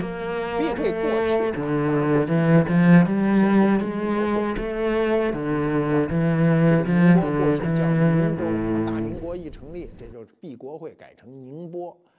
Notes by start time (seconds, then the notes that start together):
0.00 A#3
0.77 A3
1.55 D3
2.28 E3
2.68 F3
3.06 G3
3.80 G#3
4.57 A3
5.33 D3
6.09 E3
6.86 F3
7.22 D3
7.64 E3
8.36 A2